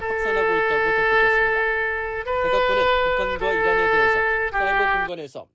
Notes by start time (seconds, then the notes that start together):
0.00 A4
2.25 B4
3.40 A4
4.52 G4